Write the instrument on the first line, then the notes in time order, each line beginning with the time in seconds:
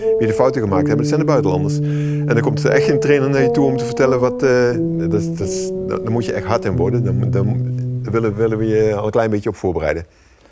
tuba
0.00 A3
0.68 D3
2.67 A3
3.36 A#3
4.02 B3
4.71 E3
5.41 F#3
6.71 B2